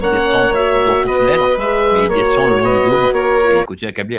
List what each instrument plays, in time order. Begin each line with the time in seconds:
0.00 bassoon A#3, horn C#4, violin C#5, oboe F#5
0.53 horn F#4, oboe E5
1.05 bassoon B3, violin B4, oboe D#5
1.56 bassoon G#3, horn G#4, oboe E5
2.07 bassoon A#3, horn F#4, oboe C#5, violin C#5
2.62 bassoon B3, oboe D#5
2.90 violin B4
3.11 bassoon A#3, violin A#4, oboe C#5
3.43 horn F4